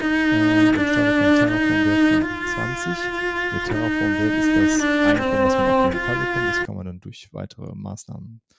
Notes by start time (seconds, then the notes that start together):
0.00 D#4
0.76 D4
1.48 D#4
2.22 F4
3.72 D#4
4.79 D4
5.18 C4
5.93 F4